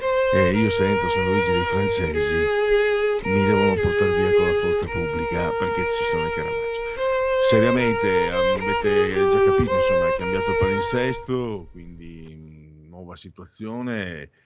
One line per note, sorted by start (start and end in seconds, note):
0.00 0.52 C5
0.52 2.13 A#4
2.13 3.20 G#4
3.23 3.76 A#4
3.76 4.84 G#4
4.87 6.97 A#4
6.97 7.77 C5
7.77 8.31 A#4
8.31 8.58 C5
8.60 8.84 A#4
8.84 9.10 G#4
9.14 9.66 G4
9.66 10.19 C5
10.19 11.26 A#4